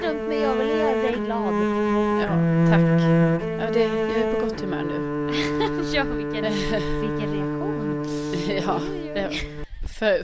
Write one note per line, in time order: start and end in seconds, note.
0.00 1.13 A3
1.14 2.27 G#3
2.27 3.40 E3
3.40 4.53 A3
4.56 9.64 D3